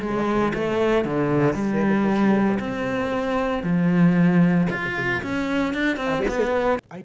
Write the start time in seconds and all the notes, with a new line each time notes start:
0.00 G#3
0.54 A3
1.04 D3
1.54 G3
2.59 C4
3.63 F3
4.70 F4
5.22 C#4
5.74 D4
5.96 C4
6.28 B3